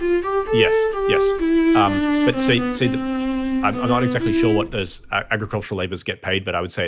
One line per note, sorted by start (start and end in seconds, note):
0.00 0.22 F4
0.22 0.46 G4
0.46 0.92 A4
0.92 1.39 G4
1.39 1.85 E4
1.85 2.32 D4
2.32 2.56 C4
2.56 2.79 B3
2.81 3.73 C4
3.73 4.19 B3
4.19 4.66 E4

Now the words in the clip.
Yes, yes. Um, but say say that I'm, I'm not exactly sure what those agricultural laborers get paid, but I would say